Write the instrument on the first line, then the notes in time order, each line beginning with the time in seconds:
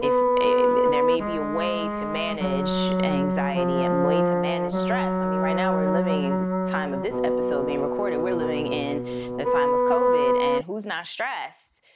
bassoon
0.00 B3
1.18 G#3
2.39 F#3
3.53 F3
4.71 F#3
7.09 B2
9.43 B3